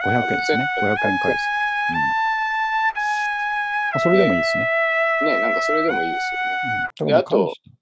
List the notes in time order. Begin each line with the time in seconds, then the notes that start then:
0.00 F#5
0.97 G#5
1.94 A5
2.94 G#5
3.92 E5
5.89 F#5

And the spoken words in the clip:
500円ですね。5000 500円返す。うん。まあ、それでもいいですね。ね、なんかそれでもいいですよね。うん、であと返し